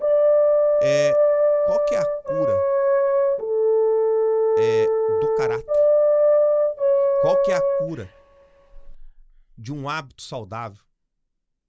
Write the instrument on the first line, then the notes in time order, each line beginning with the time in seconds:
horn
0.00 D5
2.25 C#5
3.39 A4
5.67 D5
6.78 C#5